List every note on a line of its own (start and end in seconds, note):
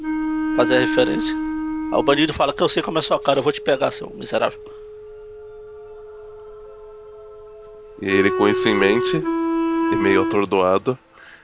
0.00 2.30 D#4
2.30 8.07 G#4
8.07 9.22 F#4
9.22 10.36 E4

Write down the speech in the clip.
fazer a referência. Aí o bandido fala que eu sei como é sua cara, eu vou te pegar, seu miserável. E ele com isso em mente, e meio atordoado,